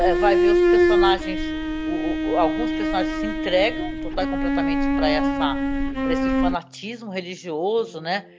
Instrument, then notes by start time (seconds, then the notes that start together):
viola
0.00 F4
1.19 D#4
4.17 C#4
5.94 C4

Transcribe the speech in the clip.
É, vai ver os personagens o, o, alguns personagens se entregam total e completamente para essa para esse fanatismo religioso, né,